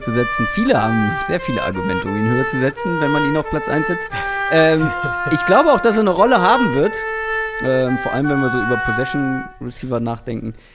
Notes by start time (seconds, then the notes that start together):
0.00 D5
0.72 G4
1.38 C5
1.73 A#4
2.05 A4
2.76 A#4
3.43 A4
4.10 G4
4.78 F4
6.17 A#4
6.82 A4
7.86 G4
8.23 F#4